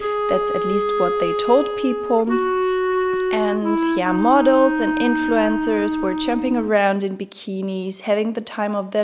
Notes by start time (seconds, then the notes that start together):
0.00 G#4
2.27 F#4
3.61 E4
4.00 D#4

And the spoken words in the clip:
That's at least what they told people. And yeah, models and influencers were jumping around in bikinis, having the time of their